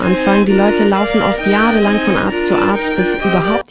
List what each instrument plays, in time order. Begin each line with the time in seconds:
0.00 cello C4, viola D#4, violin C5 G#5
0.46 cello D4, viola F4, violin A#4 A#5
0.92 cello A#3, viola A#4, violin D5 F5
1.37 cello D#4, violin D#5 G5
1.61 cello D4
1.79 cello C4, viola D#4, violin G#5
2.26 cello D4, viola F4, violin A#4 A#5
2.52 violin A5
2.73 viola D#4, cello D#4, violin G5
2.95 cello D4, viola F4
3.19 cello C4, viola G4, violin D#5
3.41 cello A#3, violin D5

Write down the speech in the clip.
Anfang. Die Leute laufen oft jahrelang von Arzt zu Arzt, bis überhaupt